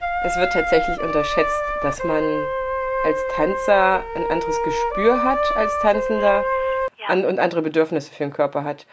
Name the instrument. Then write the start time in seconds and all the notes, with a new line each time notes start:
flute
0.00 F5
0.97 D5
1.98 C5
3.92 A#4
4.90 D5
5.92 C5